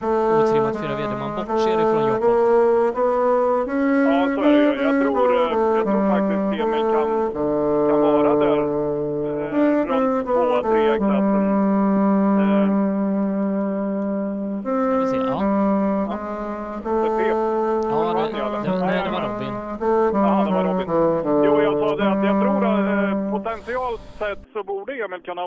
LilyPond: \new Staff \with { instrumentName = "bassoon" } { \time 4/4 \tempo 4 = 82 a4 gis4 a4 ais4 | b4 cis'4 d'8 cis'8 b8 a8 | g4 a4 d2~ | d4 d'8 c'8 b8 a8 g4~ |
g1 | c'4 g4 gis4 a4~ | a4 gis8 fis8 gis4 a8 g8 | fis8 e8 d4 g2 | }